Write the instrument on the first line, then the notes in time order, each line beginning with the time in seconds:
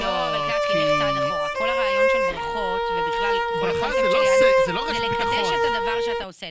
violin
0.00 D5
1.54 C5
2.35 A#4
3.90 C5
4.66 A#4